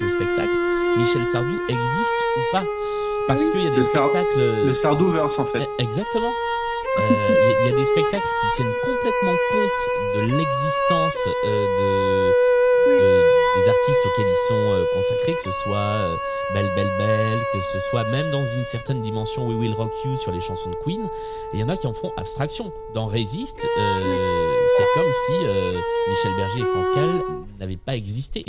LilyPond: \new Staff \with { instrumentName = "violin" } { \time 4/4 \tempo 4 = 70 f'2 ais'4 gis'4~ | gis'2. ais'4 | c''4 gis'8 ais'8 b'2 | cis''4 b'2.~ |
b'2 cis''2~ | cis''2 a'2~ | a'2.~ a'8 ais'8 | b'2 ais'4 fis'4 | }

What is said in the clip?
le spectacle, Michel Sardou existe ou pas Parce oui. qu'il y a des Le spectacles... le Sardouverse, en fait. Eh, Exactement. Euh, Il y, a- il y a des spectacles qui tiennent complètement compte de l'existence euh, de, de des artistes auxquels ils sont euh, consacrés, que ce soit euh, Belle Belle Belle, que ce soit même dans une certaine dimension We Will Rock You sur les chansons de Queen. Et il y en a qui en font abstraction. Dans Résiste, euh, c'est comme si euh, Michel Berger et France Gall n'avaient pas existé.